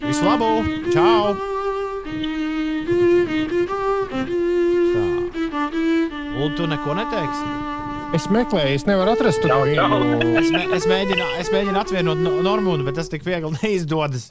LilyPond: \new Staff \with { instrumentName = "viola" } { \time 4/4 \tempo 4 = 147 d'4 dis'4 f'4 g'4~ | g'4 dis'2 f'4 | dis'8 f'8 g'4 c'8 f'4.~ | f'4 e'8 d'8 e'4 d'4~ |
d'1~ | d'2 a'2 | d'4 e'4 fis'8 a'8 b'4 | a'8 g'8 fis'2. | }